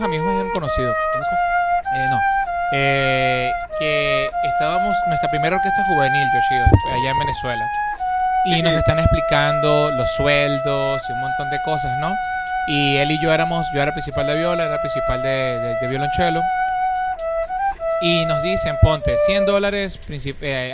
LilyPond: \new Staff \with { instrumentName = "flute" } { \time 4/4 \tempo 4 = 98 ais'4 dis''4 f''4 g''4 | f''2 dis''4 f''4~ | f''4 g''2 ais''4 | gis''4 fis''4 e''2~ |
e''2 fis''2~ | fis''2. e''4~ | e''2 fis''2 | e''8 fis''16 g''16 e''2 d''4 | }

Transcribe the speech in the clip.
amigo, es más bien conocido. Conozco. Eh, no. Eh, que estábamos, nuestra primera orquesta juvenil, Yoshido, fue allá en Venezuela. Y nos están explicando los sueldos y un montón de cosas, ¿no? Y él y yo éramos, yo era principal de viola, era principal de, de- de violonchelo. Y nos dicen, ponte 100 dólares eh,